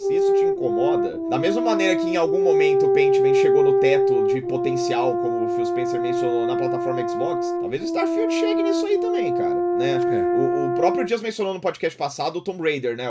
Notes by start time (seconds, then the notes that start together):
0.00 G4
0.55 F4
1.12 E4
2.22 G4
4.41 F4
7.78 E4
8.88 F4